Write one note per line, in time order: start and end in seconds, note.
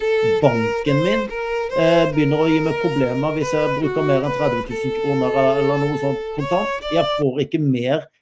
0.00 0.42 A4
0.42 0.84 A#4
0.85 1.27 C5
1.29 1.69 A#4
1.69 2.12 C5
2.12 3.40 A#4
3.40 3.82 B4
3.83 4.23 F#4
4.23 4.66 B4
4.70 6.38 A4
6.38 6.81 C#5
6.81 7.22 D5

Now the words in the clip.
Banken min Eh, begynner å gi meg problemer hvis jeg bruker mer enn 30 000 kroner eller noe sånt kontant. Jeg får ikke mer